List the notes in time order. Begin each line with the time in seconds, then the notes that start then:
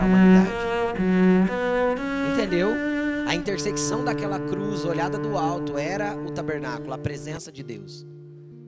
0.00 F#3
0.45 A#3
0.98 F#3
1.48 B3
1.97 C#4
2.48 D4
3.45 D3